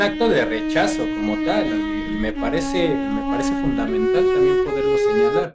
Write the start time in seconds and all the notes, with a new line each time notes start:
0.00 D#4
2.34 C#4
3.88 F#4
4.66 G#4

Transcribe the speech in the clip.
acto de rechazo como tal y, me parece y me parece fundamental también poderlo señalar